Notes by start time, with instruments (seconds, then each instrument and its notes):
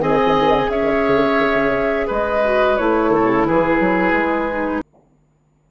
0.00 bassoon C4, clarinet G#4, oboe D#5, flute G#5
0.68 bassoon C#4, oboe C#5, flute E5
2.07 bassoon G#3, oboe B4, flute D#5
2.44 clarinet F#4
2.76 bassoon A3, clarinet E4, flute C#5
3.14 oboe A4
3.46 bassoon E3, oboe G#4, flute B4
3.79 bassoon F#3
4.12 bassoon G#3
4.50 clarinet D#4